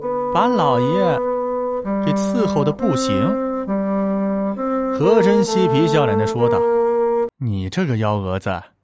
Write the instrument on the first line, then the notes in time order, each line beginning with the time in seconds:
bassoon
0.00 B3
1.83 G3
2.78 C4
3.66 G3
4.55 C4
5.01 A#3
5.45 A3
6.36 A#3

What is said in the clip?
把老爷给伺候的不行。”和珅嬉皮笑脸的说道。你这个幺蛾子，